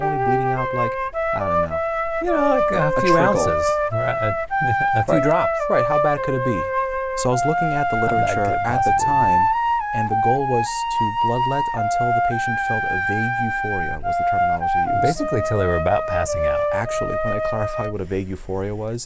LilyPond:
\new Staff \with { instrumentName = "flute" } { \time 4/4 \tempo 4 = 107 g'4 c''4 e''8 d''8 e''4 | d''4 c''4 d''4 e''4 | g''4 e''4 d''4 c''4~ | c''4 f''2~ f''8 g''8 |
a''4 ais''8 gis''8 g''8 gis''8 ais''4~ | ais''4 f''4 g''2~ | g''4 f''4 g''8 f''8 dis''4~ | dis''4 d''4 dis''2 | }